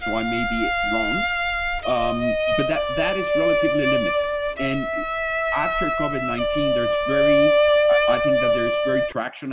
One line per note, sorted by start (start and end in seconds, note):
0.00 1.82 F5
1.82 2.73 D#5
2.74 4.55 D5
4.56 6.37 E5
6.37 9.10 D5